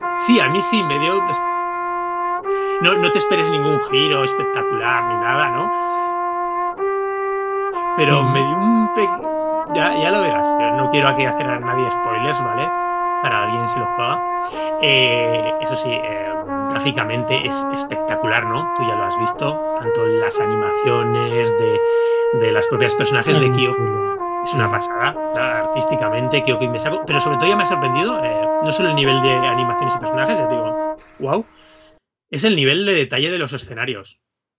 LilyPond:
\new Staff \with { instrumentName = "trombone" } { \time 4/4 \tempo 4 = 62 f'2~ f'8 g'8 gis'4 | g'4 f'2 g'4 | f'4. dis'8 d'2 | f'2. dis'4~ |
dis'4 cis'8 dis'8 cis'8 dis'8 f'4 | dis'8 ais'8 gis'4 ais'4. gis'8 | g'4 f'4 dis'2 | f'4 dis'4 f'4 dis'4 | }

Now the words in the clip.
Sí, a mí sí, me dio. No, no te esperes ningún giro espectacular ni nada, ¿no? Pero me dio un pequeño. Ya, ya lo verás. No quiero aquí hacer a nadie spoilers, ¿vale? Para alguien si lo juega. Eh, eso sí, em, gráficamente es espectacular, ¿no? Tú ya lo has visto, tanto las animaciones de, de las propias personajes de Kyo. Es una pasada, artísticamente, Kyoko y saco pero sobre todo ya me ha sorprendido, eh, no solo el nivel de animaciones y personajes, ya te digo, wow, es el nivel de detalle de los escenarios.